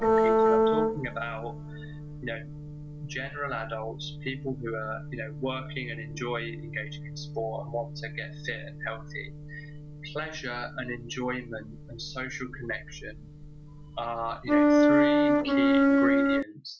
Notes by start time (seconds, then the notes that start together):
0.00 A3
0.91 D3
14.46 D4
15.45 C#4